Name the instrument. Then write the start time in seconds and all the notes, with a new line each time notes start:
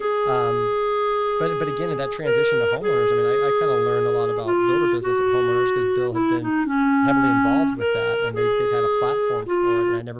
clarinet
0.00 G#4
2.23 A#4
2.80 G#4
4.44 F4
5.00 F#4
6.11 E4
6.40 D#4
6.65 C#4
7.77 A#4
8.33 G#4
9.45 F4